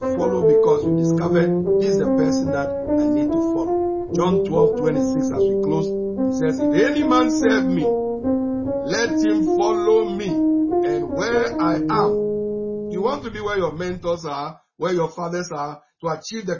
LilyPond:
\new Staff \with { instrumentName = "tuba" } { \time 4/4 \tempo 4 = 146 c'8 b8 a4 e4 f4 | g4 c'4 cis'4 d'4 | e'4 f'4 f8 g8 a8 b8 | c'4 g2 c'4 |
d'4 dis'4 c'4 ais4 | c'4 cis'4 dis'4 f'4~ | f'4 dis'4 f'4 cis'8 ais8 | dis'8 dis8 gis2. | }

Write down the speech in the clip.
Follow because you discovered this is the person that I need to follow. John 12, 26 as we close, he says, if any man serve me, let him follow me and where I am. You want to be where your mentors are, where your fathers are, to achieve the